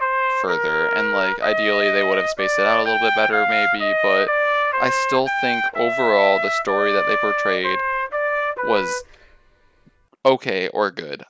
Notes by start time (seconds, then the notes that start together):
0.00 C5
0.48 A#4
1.40 D#5
2.37 D5
2.85 G5
3.31 F5
3.79 D#5
4.26 D5
4.72 C5
5.25 G5
5.74 E5
6.66 D5
7.63 C5
8.11 D5
8.56 B4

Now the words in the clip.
further. And like ideally, they would have spaced it out a little bit better, maybe, but I still think overall the story that they portrayed was okay or good.